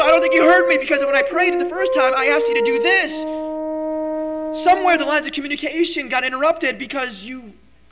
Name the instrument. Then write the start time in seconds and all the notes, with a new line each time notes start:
horn
0.00 C5
0.87 C#5
1.29 F4
1.75 C5
2.18 A#4
3.01 D#4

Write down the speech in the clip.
I don't think you heard me because when I prayed the first time, I asked you to do this. Somewhere the lines of communication got interrupted because you